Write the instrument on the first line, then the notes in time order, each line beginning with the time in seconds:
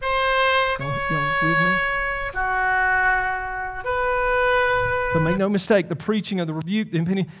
oboe
0.01 C5
0.79 C#5
2.33 F#4
3.84 B4